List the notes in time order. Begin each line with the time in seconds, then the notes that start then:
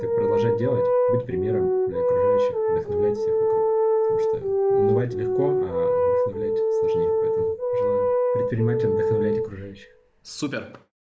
0.00 A#4
0.59 B4
1.29 F#4
1.91 B4
2.52 A4
2.85 G#4
3.15 A4
4.40 G4
5.08 F#4
5.68 B4
6.32 A4
7.58 B4
8.56 A4